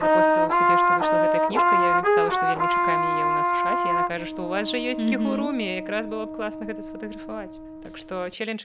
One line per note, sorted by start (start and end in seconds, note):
0.01 0.50 D#4
0.50 1.00 F4
1.00 1.52 D#4
1.56 2.03 F4
2.03 2.29 G#4
2.30 2.55 F#4
2.59 4.10 F4
4.10 8.34 D#4